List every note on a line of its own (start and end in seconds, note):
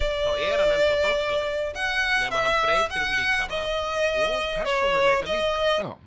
0.00 1.73 D5
1.74 2.31 F#5
2.31 2.89 E5
2.90 3.48 F#5
3.50 4.64 D#5
4.64 5.23 C#5
5.26 5.82 D#5